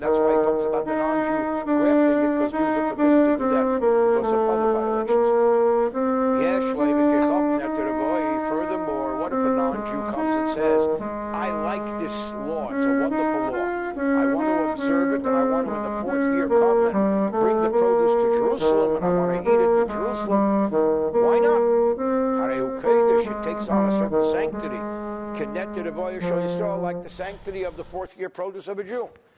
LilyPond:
\new Staff \with { instrumentName = "bassoon" } { \time 4/4 \tempo 4 = 71 dis4 dis'4 d'4 dis'8 d'8 | c'8 ais8 a4 ais4 c'4 | d'4 dis'2 c'8 gis8 | dis'8 dis8 gis2 cis'8 dis'8 |
f'8 cis'8 dis'8 cis'8 c'8 gis8 cis'8 ais8 | g8 a8 ais4 dis8 f8 ais8 gis8 | g8 dis8 ais4 c'4 ais8 gis8 | g8 dis8 gis2 f4 | }